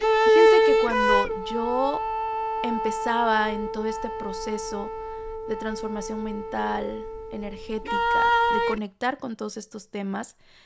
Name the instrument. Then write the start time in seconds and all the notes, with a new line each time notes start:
violin
0.00 A4
0.90 B4
1.28 A4
7.86 A#4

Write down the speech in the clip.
Fíjense que cuando yo empezaba en todo este proceso de transformación mental, energética, de conectar con todos estos temas,